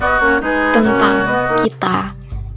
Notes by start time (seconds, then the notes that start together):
0.00 B3 F#4 D#5
0.19 A#3 C#4 C#5
0.40 G#3 D#4 G#4 B4
0.82 A#3 C#4 F#4 C#5
1.26 B3 D#5
1.48 A#3 D#4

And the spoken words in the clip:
Tentang kita